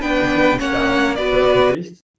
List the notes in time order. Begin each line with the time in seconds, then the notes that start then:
0.00 B3 D4 B4 G5
0.58 A#3 C#4 C#5 F#5
1.15 B3 F#4 B4 D5